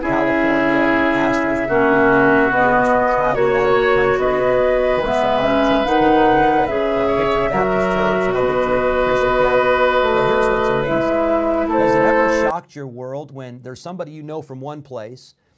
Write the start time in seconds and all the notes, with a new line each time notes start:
0.00 C#4 E4 G#4 E5
1.68 A#3 C#4 F#4
2.50 B3 D#5
3.34 A#3 F#4 C#5
4.17 B3 B4 D#5
5.02 G#3 B3 E5
5.41 C#4
5.84 D#3 D#4 F#5
6.66 C#3 G#4 E5
7.07 C#5
7.52 F#3 F#4 A#4
8.34 B2 B4 D#5
9.19 B3
10.02 A3
10.84 G#3 E4 E5
11.67 A3 A4 C5